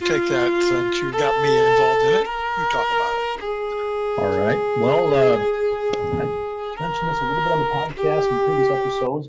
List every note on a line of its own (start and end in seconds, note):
0.00 1.12 F4
1.12 2.24 A4
2.24 3.38 A#4
3.40 6.76 G#4
6.76 7.89 A#4
7.97 9.07 G4